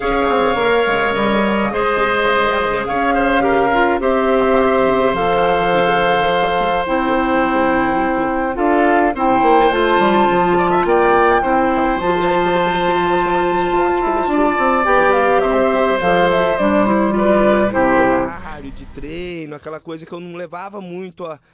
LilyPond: <<
  \new Staff \with { instrumentName = "flute" } { \time 4/4 \tempo 4 = 105 f''2 dis''2~ | dis''4 f''2 e''4~ | e''4 f''2. | g''2. f''4 |
g''4 a''2 g''4~ | g''4 a''2.~ | a''2 g''8 f''8 e''4 | f''8 e''8 d''8 c''8 d''4 c''4 | }
  \new Staff \with { instrumentName = "oboe" } { \time 4/4 cis''2. c''4~ | c''4 cis''8 c''8 ais'4 c''4~ | c''1~ | c''2. a'4 |
c''2~ c''8 d''16 e''16 d''4 | c''1~ | c''4 d''2 c''4~ | c''2 b'4 g'4 | }
  \new Staff \with { instrumentName = "clarinet" } { \time 4/4 gis'4 ais'2 gis'4~ | gis'2 g'8 f'8 g'4~ | g'4 a'2. | e'2. f'4 |
e'4 f'2. | e'4 f'2.~ | f'2 g'2 | a'4 d'8 e'8 f'4 e'4 | }
  \new Staff \with { instrumentName = "bassoon" } { \time 4/4 cis'8 c'8 ais8 gis8 g4 gis4~ | gis4 cis'2 c'4~ | c'4 f2. | c'2. d'4 |
c'8 ais8 a8 g8 f4 ais4 | c'4 f2. | f'8 e'8 d'8 c'8 b4 c'4 | f4 g2 c4 | }
>>